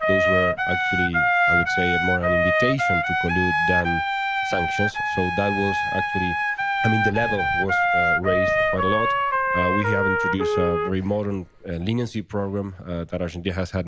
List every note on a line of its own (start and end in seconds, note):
0.00 0.55 D#5
0.57 1.11 F#5
1.13 1.65 F5
1.65 2.20 F#5
2.21 2.76 D#5
2.78 3.03 F5
3.03 3.29 F#5
3.29 3.83 G#5
3.84 4.93 G5
4.93 6.57 G#5
6.57 7.12 G5
7.13 7.38 G#5
7.38 7.65 G5
7.68 8.22 F5
8.24 8.77 D#5
8.77 9.31 C#5
9.31 9.83 C5
9.83 10.38 A#4
10.39 10.94 G#4